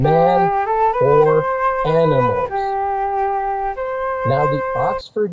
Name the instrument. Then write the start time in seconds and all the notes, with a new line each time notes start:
flute
0.03 G4
0.66 A4
0.93 B4
1.24 C5
1.85 B4
2.49 G4
3.76 C5